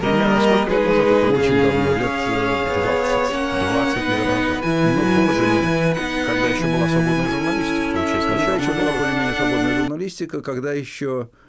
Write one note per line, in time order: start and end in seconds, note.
0.00 0.67 G3
0.00 0.68 A#3
0.00 0.66 A#4
0.00 0.68 D#5
0.67 1.33 G#3
0.67 1.34 D#4
0.67 2.00 G#4
0.67 1.34 B4
1.34 1.98 C#3
1.34 1.99 C#4
1.34 3.31 F5
1.98 2.64 C#4
1.98 3.30 G#4
1.98 3.99 C#5
2.68 3.31 B3
3.30 3.96 A#3
3.30 3.95 C#4
3.30 4.62 F#5
3.95 4.62 B3
3.95 4.61 D#4
3.95 7.25 B4
4.62 4.94 E3
4.62 5.95 E4
4.62 5.94 G#5
4.94 5.27 F#3
5.31 5.63 G#3
5.63 5.96 E3
5.94 6.58 B3
5.94 6.61 D#4
5.94 6.60 F#5
6.58 7.24 E3
6.58 8.58 E4
6.58 7.93 G#5
7.25 8.60 C#4
7.25 9.88 A4
7.95 8.58 E5
8.58 9.88 D4
8.58 9.88 F#5